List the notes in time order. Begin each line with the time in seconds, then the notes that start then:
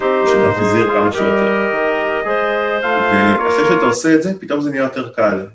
0.00 C4 D#4 G4 C5
0.24 A#3
0.55 G#3 G#4
0.88 F4
1.11 G4 A#4 D#5
1.18 G3
1.71 D#3
2.24 G#3 G#4 C5
2.82 A3 F4 F5
3.38 A#3 A#4 C#5